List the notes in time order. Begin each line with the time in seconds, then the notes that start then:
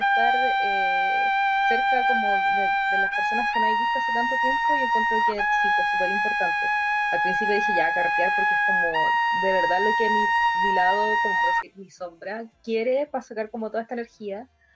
0.00 G5
3.11 G#5
3.53 A#5
5.37 G#5
8.93 A#5